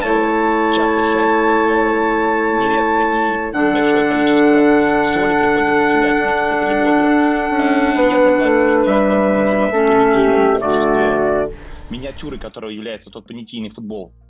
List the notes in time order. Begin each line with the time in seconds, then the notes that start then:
0.00 A3 E4 C#5 A5
3.52 D3 D4 A4 F#5
6.17 D4
7.50 C#4
7.94 B3 B4
8.42 A3
8.85 G3 E5
9.70 A3 C#4 A4
10.14 G4
10.58 D3 A3 F#4 D5